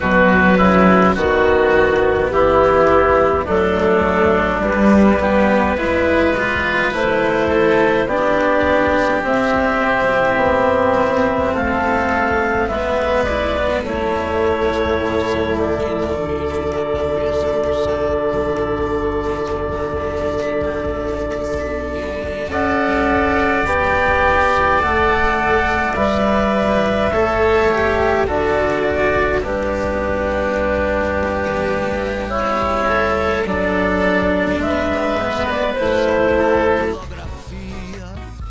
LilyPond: <<
  \new Staff \with { instrumentName = "clarinet" } { \time 4/4 \tempo 4 = 52 b'4 fis'4 g'4 a'4 | b'2 c''4 d''4 | e''2 f''4 e''8 d''8 | cis''4. d''2~ d''8~ |
d''2.~ d''8 fis''8~ | fis''8 g''4 fis''4 e''4.~ | e''8 d''4 b'2~ b'8 | cis''4 d''4 e''8. d''16 c''4 | }
  \new Staff \with { instrumentName = "oboe" } { \time 4/4 fis'8 e'8 fis'4 e'4 d'4~ | d'8 g'8 b'4. a'8 g'4~ | g'2 a'4 b'4 | a'1~ |
a'2.~ a'8 d''8~ | d''2.~ d''8 cis''8~ | cis''8 a'8 d''8 d'2~ d'8 | e'4 a'4 b'4. a'8 | }
  \new Staff \with { instrumentName = "cello" } { \time 4/4 fis4 b2 a4 | g8 b8 e'8 f'8 e'4 d'4 | c'2. b8 e'16 b16 | e'2 fis'2~ |
fis'2.~ fis'8 a'8~ | a'8 g'4 a'4 b'4 a'8 | g'8 fis'4 g'2~ g'8~ | g'8 a'8 d'4. b8 e'4 | }
  \new Staff \with { instrumentName = "bassoon" } { \time 4/4 b,8 cis8 dis4 e4 fis4 | g4 gis4 a4 b4 | c'4 b4 a4 gis4 | a4 a,4 d2~ |
d2.~ d8 cis'8~ | cis'8 b4 a4 g4 a8~ | a8 d4 g2~ g8~ | g4 fis4 gis4 a4 | }
>>